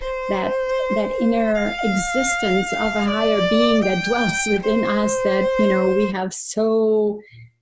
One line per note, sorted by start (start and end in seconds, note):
0.00 1.54 C5
1.54 3.07 F5
3.07 3.81 D5
3.81 4.58 G5
4.62 6.13 C5